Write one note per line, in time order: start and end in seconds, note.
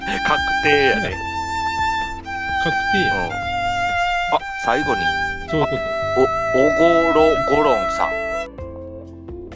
0.00 1.09 G5
1.11 2.20 A5
2.25 3.30 G5
3.30 4.39 F5
4.39 5.47 G5
5.47 8.46 E5